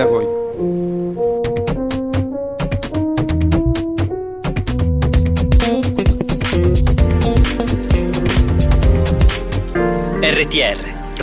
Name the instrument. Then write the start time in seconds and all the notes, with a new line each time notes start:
tuba
0.00 A#3
0.57 F3
1.15 A#3
1.75 C4
2.30 C#4
2.91 D#4
3.50 E4
4.09 F#4
4.66 B3